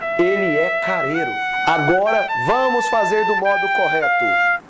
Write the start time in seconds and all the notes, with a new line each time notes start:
0.00 E5
1.14 F#5
2.05 G5
2.28 A5
3.44 G5
4.01 F5